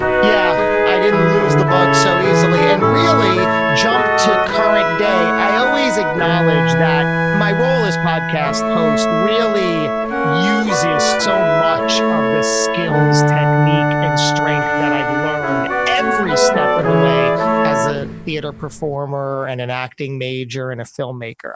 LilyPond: <<
  \new Staff \with { instrumentName = "clarinet" } { \time 4/4 \tempo 4 = 107 b'2. cis''4 | b'4 a'4 cis''4 dis''4 | e''4 fis''2 gis''4~ | gis''2. e''4~ |
e''2 fis''4 d''4 | e''4 cis''2 fis''4~ | fis''1~ | fis''4 e''8 d''8 cis''8 d''8 cis''4 | }
  \new Staff \with { instrumentName = "trumpet" } { \time 4/4 fis'4 gis'2 a'4 | gis'4 e'4 a'2 | b'4 cis''4 b'2~ | b'2. cis''4~ |
cis''2. b'4~ | b'4 a'2.~ | a'1 | d''8 cis''8 b'8 a'8 gis'4 a'4 | }
  \new Staff \with { instrumentName = "trombone" } { \time 4/4 dis'2 e'2~ | e'8 d'8 cis'4 e'4 fis'4 | e'2 dis'4 e'4~ | e'1~ |
e'2 cis'4 fis'4 | e'2. d'4~ | d'2.~ d'8 e'8 | fis'4 b4 e'2 | }
  \new Staff \with { instrumentName = "double bass" } { \time 4/4 b4 gis4 e8 d8 cis4 | e4 a,4 a4 gis8 fis8 | gis4 a4 b4 e4~ | e2. a4~ |
a2 ais4 b8 a8 | gis4 a2 d4~ | d2 d'4. cis'8 | b8 a8 gis8 fis8 e4 a4 | }
>>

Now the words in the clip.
Yeah, I didn't lose the bug so easily. And really, jump to current day. I always acknowledge that my role as podcast host really uses so much of the skills, technique, and strength that I've learned every step of the way as a theater performer and an acting major and a filmmaker.